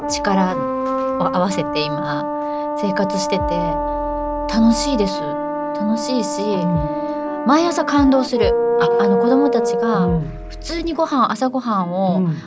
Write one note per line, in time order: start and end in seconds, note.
0.00 0.48 D4
0.48 1.43 C4
1.43 8.31 D4
8.31 10.22 A#3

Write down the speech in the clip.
力を合わせて今生活してて楽しいです。楽しいし、毎朝感動する。あ。あの子供たちがうん。普通にご飯朝ご飯うをん。